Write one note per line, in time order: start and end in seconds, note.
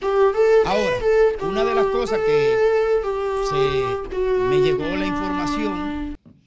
0.02 0.33 G4
0.33 0.68 A4
0.69 1.00 B4
1.00 1.35 A4
1.39 2.07 G4
2.07 3.03 A4
3.03 4.05 G4
4.12 4.79 F#4
4.79 6.15 D4